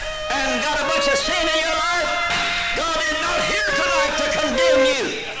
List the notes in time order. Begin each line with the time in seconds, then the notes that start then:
0.01 D#5
0.82 C#5
1.22 D#5
1.63 F5
2.90 D#5
3.69 C#5
4.13 D#5
4.53 C5